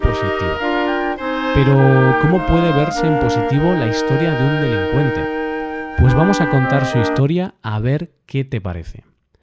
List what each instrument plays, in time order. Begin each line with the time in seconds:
0.00 bassoon D#4, clarinet G4, oboe A#4, flute D#5
0.59 bassoon D4, clarinet F4, flute F5
0.86 flute G5
1.17 bassoon C4, clarinet D#4, oboe C5, flute G#5
1.76 bassoon A#3, oboe G4, flute G5
2.33 bassoon G#3, oboe C5, flute F5
2.93 bassoon A#3, clarinet D4, oboe A#4
3.52 bassoon D#3, clarinet D#4, flute G5
6.00 bassoon B3, clarinet D4, oboe G4
6.61 clarinet C4, bassoon C4, flute D#5
6.90 bassoon A#3, clarinet D4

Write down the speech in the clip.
positiva. Pero ¿cómo puede verse en positivo la historia de un delincuente? Pues vamos a contar su historia a ver qué te parece.